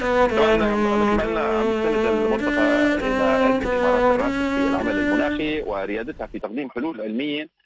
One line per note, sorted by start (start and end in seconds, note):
0.00 0.29 B3
0.29 0.59 A3
0.59 1.19 G#3
1.20 2.39 A3
2.39 2.99 D4
3.00 3.60 C4
3.64 4.19 B3
4.19 4.79 C#4
4.82 5.42 D4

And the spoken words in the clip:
طبعا مثل ما قلنا عم بيستند الملتقى إلى إرث الإمارات الراسخ في العمل المناخي وريادتها في تقديم حلول علمية